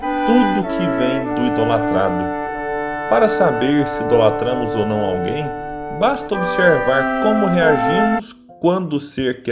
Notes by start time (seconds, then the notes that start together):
0.00 B3 D4 B4 G5
0.61 C#4 E4 A4 E5
1.23 D4 F#5
2.52 D3
6.30 B3 G4 D5
6.92 C4 E5
7.58 A3 A4 F5